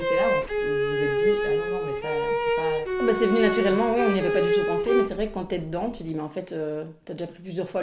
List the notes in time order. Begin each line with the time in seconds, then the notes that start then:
0.00 C5
0.48 G#4
2.01 A#4
2.85 F#4
3.96 G4
4.19 G#4
4.86 G4